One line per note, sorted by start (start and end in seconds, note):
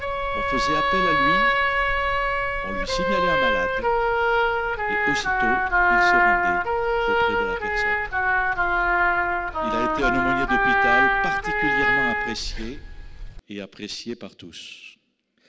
0.00 2.86 C#5
2.87 3.82 C5
3.82 4.77 A#4
4.77 5.23 G#4
5.23 5.70 F#4
5.70 6.64 F4
6.64 7.60 A#4
7.60 8.07 G#4
8.11 8.55 F#4
8.55 9.51 F4
9.53 10.00 D#4
10.00 10.47 F4
10.47 11.42 G4
11.43 12.38 G#4